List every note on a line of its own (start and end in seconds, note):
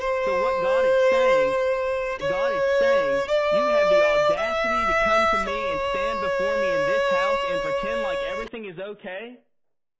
0.00 2.18 C5
2.20 3.28 C#5
3.28 4.36 D5
4.36 5.45 E5
5.45 8.45 C#5